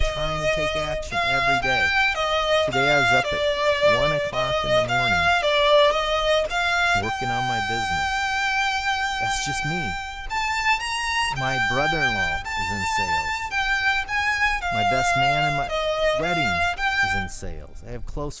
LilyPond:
\new Staff \with { instrumentName = "violin" } { \time 4/4 \tempo 4 = 111 dis''2 f''4 g''4 | dis''4 f''4 d''2 | dis''4 f''4 d''4 dis''4 | f''4 g''2.~ |
g''2. a''4 | ais''4 g''2 a''4~ | a''4 g''4 gis''4 f''4~ | f''4 dis''4 f''4 g''4 | }